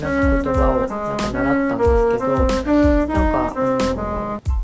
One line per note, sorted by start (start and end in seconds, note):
0.02 0.44 C#4
0.44 0.88 C4
0.89 1.32 G#3
1.32 1.76 C#4
1.77 2.19 A#3
2.19 2.63 C4
2.65 3.07 D4
3.07 3.52 D#4
3.54 3.95 C4
3.95 4.39 G#3